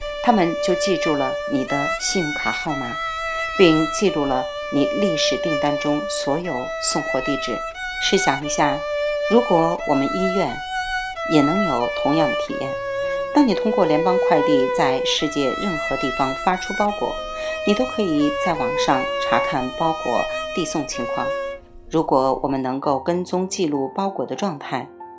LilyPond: \new Staff \with { instrumentName = "violin" } { \time 4/4 \tempo 4 = 89 d''2~ d''8 e''8 fis''4 | e''2 d''2~ | d''4. e''2 fis''8~ | fis''8 d''2 e''4 fis''8~ |
fis''8 e''4 d''4 cis''4. | b'2~ b'8 e''4.~ | e''8 fis''8 dis''2 cis''8 b'8 | cis''4 dis''2 cis''4 | }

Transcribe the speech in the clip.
他们就记住了你的信用卡号码，并记录了你历史订单中所有送货地址。试想一下，如果我们医院也能有同样的体验，当你通过联邦快递在世界任何地方发出包裹，你都可以在网上查看包裹递送情况。如果我们能够跟踪记录包裹的状态，